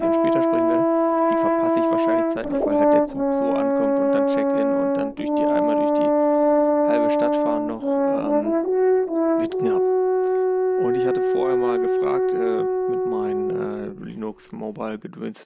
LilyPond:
\new Staff \with { instrumentName = "horn" } { \time 4/4 \tempo 4 = 137 e'1~ | e'4. d'16 cis'16 d'4 cis'4~ | cis'2.~ cis'8. d'16~ | d'1~ |
d'4.~ d'16 cis'4 d'8 e'8 fis'16~ | fis'8. e'4 fis'2~ fis'16~ | fis'1~ | fis'1 | }